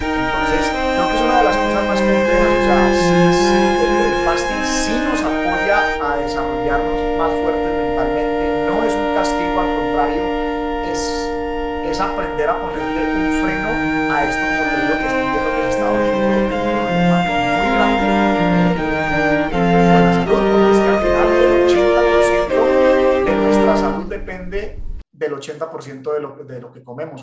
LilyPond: <<
  \new Staff \with { instrumentName = "violin" } { \time 4/4 \tempo 4 = 80 g''2. gis''4~ | gis''2. g''4 | f''1~ | f''1~ |
f''4 g''2.~ | g''2 f''2~ | f''4 g''4 f''4 dis''4~ | dis''4 d''4 c''4 ais'4 | }
  \new Staff \with { instrumentName = "violin" } { \time 4/4 ais'4 c''2.~ | c''2. ais'4~ | ais'1~ | ais'1~ |
ais'1 | c''2. ais'4~ | ais'2 a'4 ais'4 | c''4 ais'4 g'2 | }
  \new Staff \with { instrumentName = "viola" } { \time 4/4 dis'2. f'4~ | f'2 dis'2 | d'1~ | d'1~ |
d'4 dis'2.~ | dis'2. d'8 c'8 | d'4 dis'8 d'8 c'4 g'4 | f'2 dis'4 d'4 | }
  \new Staff \with { instrumentName = "cello" } { \time 4/4 dis'8 d'8 c'8 ais8 gis8 g8 gis8 g8 | f8 g8 gis8 ais8 c'8 d'8 dis'4 | ais1~ | ais1~ |
ais4 dis'4 dis4 dis'8 d'8 | c'8 ais8 gis8 g8 gis8 f8 ais8 gis8 | g8 f8 dis4 f4 g4 | a4 ais4 c'4 g4 | }
>>